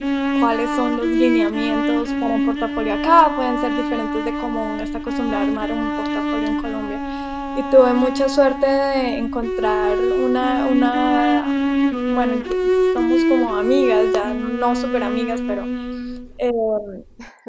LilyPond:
\new Staff \with { instrumentName = "viola" } { \time 4/4 \tempo 4 = 118 cis'4 d'4 e'4 d'4 | cis'4 d'2.~ | d'2 cis'4 d'4~ | d'4 cis'2.~ |
cis'2~ cis'8 fis'4.~ | fis'8 cis'4 d'4 cis'4 b8~ | b8 fis'4 e'4 fis'4. | b1 | }